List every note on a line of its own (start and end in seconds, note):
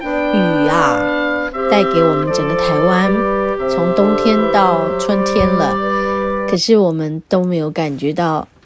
0.00 1.51 B3
0.00 1.51 D4
0.00 1.53 D5
0.00 0.75 G5
0.76 1.51 F5
1.51 2.26 C4
1.51 2.27 G4
1.51 3.03 C5
1.51 2.26 E5
2.26 2.99 F3
2.26 3.02 A4
2.26 3.57 D5
2.99 3.55 G3
2.99 6.57 G4
2.99 3.58 B4
3.57 3.94 C3
3.57 5.81 C5
3.57 5.08 E5
3.96 4.34 D3
4.35 4.68 E3
4.68 5.06 F#3
5.08 6.57 G3
5.08 6.57 D5
5.81 6.56 B4